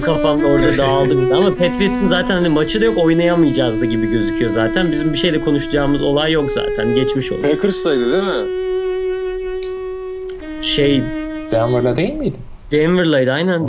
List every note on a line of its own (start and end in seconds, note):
0.00 0.37 D4
0.37 0.77 E4
0.81 1.56 F#4
1.56 2.36 B3
2.39 6.38 E4
6.38 7.18 G#4
7.19 10.39 F#4
10.40 12.00 D#4